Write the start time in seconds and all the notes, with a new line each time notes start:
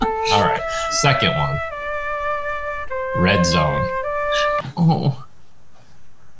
0.01 A4
0.57 E5
1.70 D5
2.89 C5
4.03 D5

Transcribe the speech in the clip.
All right. Second one. Red zone. Oh,